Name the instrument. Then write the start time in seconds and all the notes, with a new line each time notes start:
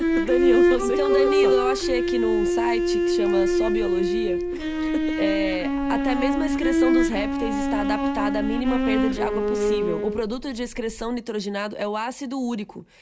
viola
0.00 E4
0.28 F4
0.78 G4
1.81 F4
4.58 D#4
5.61 C#4
6.60 E4
7.13 C#4
8.63 C4
9.15 G#3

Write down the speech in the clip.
Danilo, você então, que começou. Danilo, eu achei aqui num site que chama Só Biologia. é, até mesmo a excreção dos répteis está adaptada à mínima perda de água possível. O produto de excreção nitrogenado é o ácido úrico,